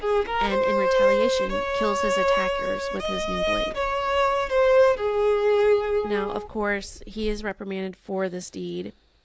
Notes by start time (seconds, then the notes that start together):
0.00 G#4
0.26 A#4
0.50 C5
1.49 C#5
2.99 D#5
3.74 C#5
4.49 C5
4.96 G#4